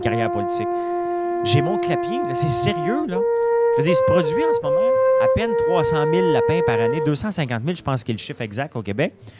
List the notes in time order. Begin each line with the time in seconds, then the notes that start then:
0.00 F4
3.11 A#4
3.86 C5
4.23 A#4
4.63 C5
5.39 A#4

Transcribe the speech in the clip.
carrière politique. J'ai mon clapier, c'est sérieux, là. Je veux dire, il se produit en ce moment à peine 300 000 lapins par année, 250 000, je pense qu'il est le chiffre exact au Québec.